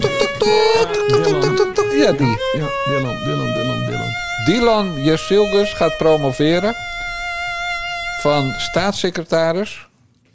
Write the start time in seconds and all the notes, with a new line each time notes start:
0.00 C#5
0.42 A#4
0.87 G#4
1.30 F#4
1.75 G#4
2.19 A#4
2.37 C5
2.61 C#5
3.04 D#5
3.90 F5
4.78 D#5
6.51 F5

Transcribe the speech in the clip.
tok, tok, tok, tok, tok, tok. Ja, die. Ja, Dylan, Dylan, Dylan, Dylan. Dylan gaat promoveren van staatssecretaris